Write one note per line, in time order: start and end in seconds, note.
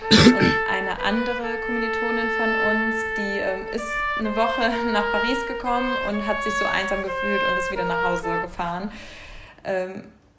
0.00 0.94 A4
0.97 1.42 B4
1.42 3.76 A4
3.77 4.23 D5
4.23 4.70 C5
4.70 5.64 A#4
5.65 6.12 C5
6.12 7.06 C#5
7.07 7.75 C5
7.75 8.22 A#4
8.22 8.46 A4